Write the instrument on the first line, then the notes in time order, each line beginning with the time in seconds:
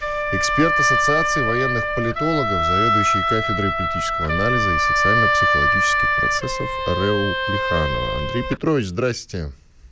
oboe
0.00 D5
2.14 E5
4.28 D5
6.40 C5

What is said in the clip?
Эксперт Ассоциации военных политологов, заведующий кафедрой политического анализа и социально-психологических процессов РЭУ Плеханова. Андрей Петрович, здрасте.